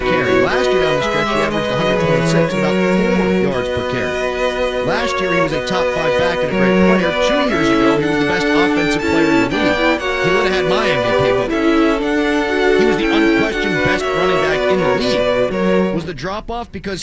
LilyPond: <<
  \new Staff \with { instrumentName = "violin" } { \time 4/4 \tempo 4 = 120 b'8 cis''8 dis''4 e''4 dis''4 | cis''2. dis''4~ | dis''2 cis''4 dis''4~ | dis''4 cis''4 d''4 e''4 |
fis''4. g''8 a''4 g''4 | fis''4 d''2 e''4 | fis''2 g''4 fis''4 | e''4 d''8 cis''8 d''4 cis''4 | }
  \new Staff \with { instrumentName = "violin" } { \time 4/4 fis'4 b'4. cis''8 b'4~ | b'4 ais'2 b'4~ | b'2 cis''4 b'4~ | b'4 ais'4 b'4 a'4~ |
a'2. d''4 | cis''4 b'2 a'4~ | a'2.~ a'8 b'8 | cis''4 b'8 ais'8 b'4 ais'4 | }
  \new Staff \with { instrumentName = "viola" } { \time 4/4 dis'8 e'8 fis'4 gis'8 g'8 gis'4~ | gis'4 fis'2.~ | fis'1~ | fis'2. e'4 |
d'2 e'4 d'8 e'8 | fis'2 g'4 e'4 | d'4 fis'4 e'4 fis'4~ | fis'1 | }
  \new Staff \with { instrumentName = "cello" } { \time 4/4 b,4 b8 ais8 gis4. fis8 | e4 fis2 b4~ | b2 ais4 b4~ | b4 fis4 b4 cis'4 |
d'2 cis'4 b4 | ais4 b2 cis'4 | d'2 cis'4 d'4 | ais4 b4 b,4 fis4 | }
>>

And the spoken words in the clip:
carry. Last year down the stretch, he averaged 126 and about four yards per carry. Last year, he was a top five back and a great player. Two years ago, he was the best offensive player in the league. He would have had my MVP vote. He was the unquestioned best running back in the league. Was the drop off because